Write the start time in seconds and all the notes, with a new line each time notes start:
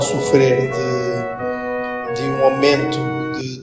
0.00 G#3 B3 B4 E5
0.69 A#3 F#4 C#5
1.37 B3 B4 D#5
2.03 A#3 A#4 C#5
2.73 D#4 F#5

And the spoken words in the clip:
sofrer de, de um aumento de,